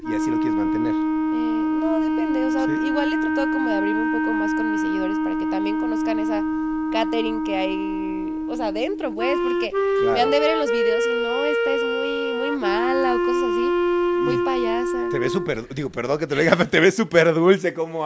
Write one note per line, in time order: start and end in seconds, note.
0.00 9.17 D#4
9.17 9.66 F4
9.71 10.17 G4
10.17 10.64 A4
10.64 12.57 A#4
12.60 15.51 F4